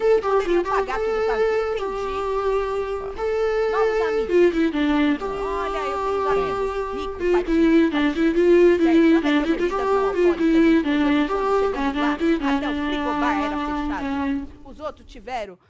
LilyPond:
\new Staff \with { instrumentName = "viola" } { \time 4/4 \tempo 4 = 133 a'8 g'8 f'8 g'8 a'2 | g'2. a'4~ | a'4. f'8 e'8 d'4 g'8~ | g'1 |
f'8 e'4 d'8 e'8 f'4 e'8~ | e'8 d'8 e'16 f'16 g'4 f'8 e'4 | d'4 g'4 cis'8 d'8 e'8 cis'8 | d'2. cis'4 | }